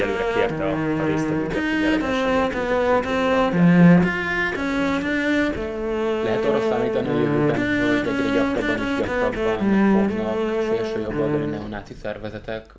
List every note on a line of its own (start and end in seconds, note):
0.00 0.49 A#3
0.49 1.50 D#3
1.54 2.00 D#4
2.00 2.51 C4
2.53 3.03 B3
3.03 3.52 C4
3.52 4.02 F3
4.03 4.54 F4
4.55 5.01 C#4
5.01 5.52 D4
5.55 7.04 A3
7.04 7.54 D3
7.57 8.05 D4
8.05 8.55 C#4
8.61 8.78 D4
8.78 9.03 C#4
9.06 9.31 B3
9.35 9.59 A3
9.59 10.09 G3
10.09 11.09 A3
11.09 11.60 D3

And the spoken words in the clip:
előre kérte a, a résztvevőket, hogy ne legyen semmilyen tiltott önkényuralmi jelkép a felvonuláson. Lehet arra számítani a jövőben, hogy egyre gyakrabban és gyakrabban fognak szélső jobboldali neonáci szervezetek